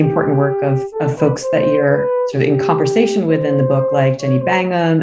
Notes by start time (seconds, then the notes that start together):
0.00 G4
0.92 A4
1.17 B4
1.40 C5
1.86 B4
2.32 G4
3.26 C5
4.18 C#5
4.40 C5